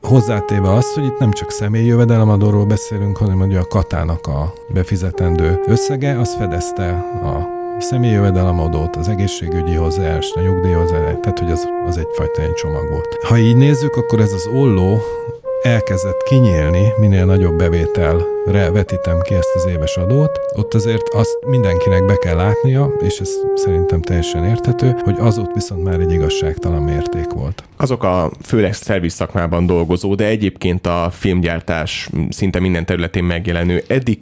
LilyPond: \new Staff \with { instrumentName = "horn" } { \time 4/4 \tempo 4 = 70 gis'2 ais'2~ | ais'2 g'4 f'4~ | f'2. g'4 | a'4 f'4 ais'2~ |
ais'2 c''2 | gis'2 cis''8 c''8 cis''4 | ais'4 b'4 ais'8 gis'8 g'4 | f'2 g'4 f'4 | }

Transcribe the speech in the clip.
Hozzátéve azt, hogy itt nem csak személyi jövedelemadóról beszélünk, hanem hogy a katának a befizetendő összege, az fedezte a személyi jövedelemadót, az egészségügyi hozzájárást, a nyugdíjhoz, tehát hogy az, az egyfajta ilyen csomag volt. Ha így nézzük, akkor ez az olló elkezdett kinyílni minél nagyobb bevétel vetítem ki ezt az éves adót, ott azért azt mindenkinek be kell látnia, és ez szerintem teljesen érthető, hogy az ott viszont már egy igazságtalan mérték volt. Azok a főleg szerviz szakmában dolgozó, de egyébként a filmgyártás szinte minden területén megjelenő eddig